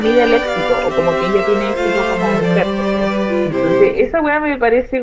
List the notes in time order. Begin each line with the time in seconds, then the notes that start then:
0.00 B3 D4 D5 G5
0.44 G4 F5
0.90 C4 C5 E5
1.33 A#3
1.75 A3 F4 F5
1.97 G4
2.17 G3 A4 E5
2.40 F3 D5
2.62 G3 G4
3.08 B4
3.28 F4
3.49 C3 E4 G4 C5